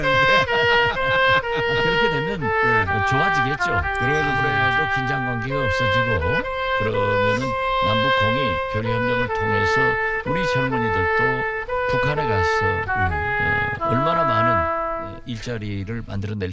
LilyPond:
\new Staff \with { instrumentName = "oboe" } { \time 4/4 \tempo 4 = 126 c''4 ais'4 c''4 ais'4~ | ais'4 a'4 g'4. f'8 | g'2.~ g'8 c''8~ | c''4 b'8 c''4 b'4 c''8~ |
c''2~ c''8 b'4 a'8~ | a'4. b'4 a'4.~ | a'8 b'4 a'4. fis'8 gis'8~ | gis'4 e'2. | }